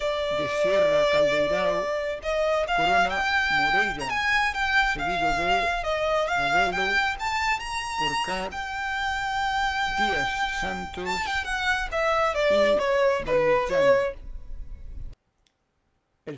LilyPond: \new Staff \with { instrumentName = "violin" } { \time 4/4 \tempo 4 = 136 d''1~ | d''4 dis''4 f''4 g''4~ | g''4 ais''16 gis''4 g''4 f''8.~ | f''4~ f''16 dis''4 f''4 g''8.~ |
g''16 a''4 ais''2 g''8.~ | g''1~ | g''4 a''8 g''8 fis''4 e''4 | d''4 cis''4 b'4 cis''4 | }